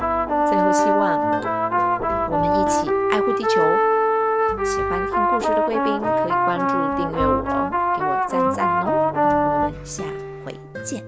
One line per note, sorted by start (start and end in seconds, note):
0.00 0.28 E4
0.28 1.42 D4
1.44 1.71 E4
1.71 1.99 F4
2.02 2.30 E4
2.30 2.86 D4
2.86 3.42 G4
3.42 4.56 A4
4.57 5.11 G4
5.11 5.40 F4
5.42 5.71 D#4
5.73 6.02 C#4
6.02 6.29 D#4
6.29 6.54 F4
6.54 7.11 C#4
7.16 7.43 C4
7.43 7.71 C#4
7.71 8.00 F4
8.00 8.28 F#4
8.29 8.57 C4
8.58 8.85 F4
8.85 9.14 D#4
9.15 9.72 D4